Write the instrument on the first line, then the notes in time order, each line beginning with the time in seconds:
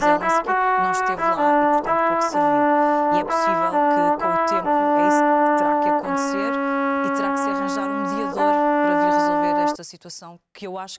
trombone
0.00 D4
0.21 E4
0.47 F#4
1.17 E4
1.37 D4
1.85 E4
2.32 D4
3.29 E4
3.72 D4
4.20 E4
4.64 D4
6.04 C#4
8.38 D4